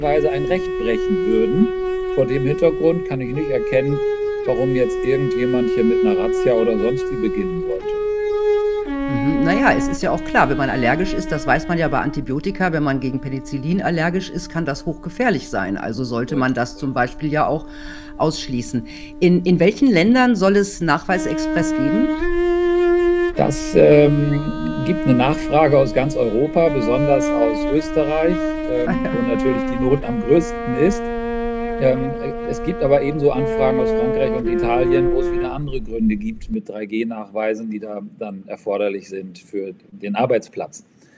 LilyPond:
\new Staff \with { instrumentName = "viola" } { \time 4/4 \tempo 4 = 54 fis'2. gis'4 | fis'2. gis'4 | cis'4 dis'2 d'4~ | d'1~ |
d'2. dis'4 | f'4 dis'2. | d'4 dis'4 c'4 ais4~ | ais2 a4 f4 | }